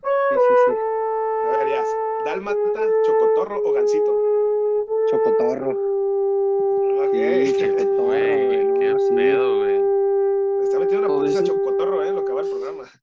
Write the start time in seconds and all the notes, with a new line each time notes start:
0.03 C#5
0.35 B4
0.69 A4
2.45 G#4
2.76 A4
3.51 G#4
4.87 A4
5.57 G4